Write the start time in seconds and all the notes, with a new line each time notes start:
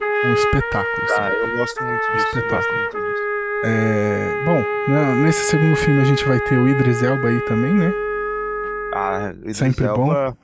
0.01 G#4
0.59 A#4
1.76 A4
2.33 A#4
2.93 G#4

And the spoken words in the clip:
um espetáculo. assim. Ah, eu gosto muito disso. Gosto Espetáculo. muito disso. É, bom, né, nesse segundo filme a gente vai ter o Idris Elba aí também, né? Ah, Idris Sempre Elba bom.